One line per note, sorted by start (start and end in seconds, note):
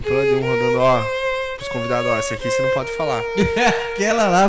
0.03 0.41 G#4
0.41 0.78 A#4
0.78 1.58 C5
1.59 2.39 C#5
2.40 2.80 C5
2.80 4.40 A#4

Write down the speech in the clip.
Pan deu um rodando, ó, pros convidados, ó, esse aqui você não pode falar. aquela lá